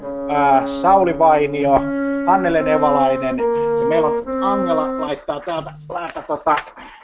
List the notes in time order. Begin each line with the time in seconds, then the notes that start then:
0.00 C#3
1.69 C#4
2.57 C4
3.37 A#3
4.24 C4